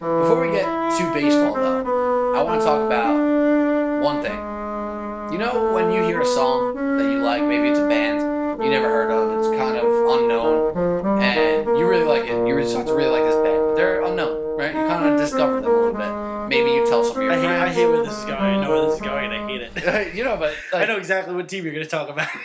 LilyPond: \new Staff \with { instrumentName = "bassoon" } { \time 4/4 \tempo 4 = 98 e4 e'4 d'8 c'8 b4 | a4 d'2 gis4~ | gis4 a4 b4 cis'4 | d'2 a2 |
ais4 dis8 f8 g8 dis8 ais4 | ais,4 dis2. | dis'8 d'8 c'8 ais8 gis4 ais4 | c'4 ais8 gis8 g8 dis8 gis4 | }